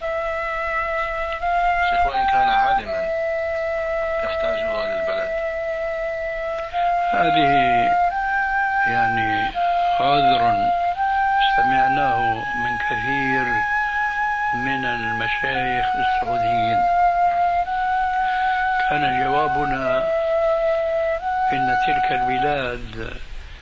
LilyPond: \new Staff \with { instrumentName = "flute" } { \time 4/4 \tempo 4 = 85 e''2 f''4 g''4 | e''1~ | e''4. f''2 g''8~ | g''4. f''2 g''8~ |
g''4. gis''2~ gis''8~ | gis''2 fis''4 f''4~ | f''4 fis''2. | e''2 fis''2 | }